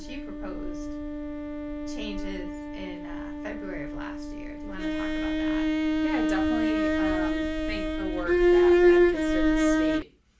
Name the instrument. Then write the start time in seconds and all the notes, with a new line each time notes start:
viola
0.00 D4
4.78 D#4
8.26 F4
9.13 D#4